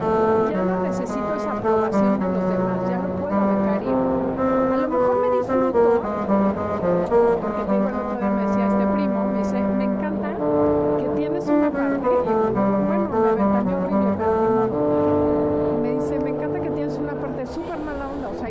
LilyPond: \new Staff \with { instrumentName = "bassoon" } { \time 4/4 \tempo 4 = 110 a4 fis4 gis4 a8 g8 | fis2 g4 c4 | c'4 b4 c'8 ais8 gis8 g8 | gis8 f8 ais8 gis8 g8 gis8 g4~ |
g2. d4~ | d4 d'8 cis'8 b8 a8 g4 | a8 g8 fis8 g8 a4 d4~ | d1 | }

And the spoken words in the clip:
ya no necesito esa aprobación de los demás, ya lo puedo dejar ir. Digo, el otro día me decía este primo, me dice, me encanta que tienes una parte, y bueno, me ventaneó horrible, pero ni modo. Me dice, me encanta que tienes una parte súper mala onda, o sea,